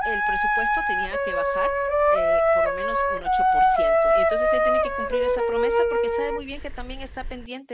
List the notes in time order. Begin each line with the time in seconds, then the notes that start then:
0.00 G#5
1.11 C#5
1.89 D5
2.15 E5
2.65 C#5
3.23 F#5
3.76 E5
4.29 D#5
4.82 C#5
5.10 B4
5.36 A#4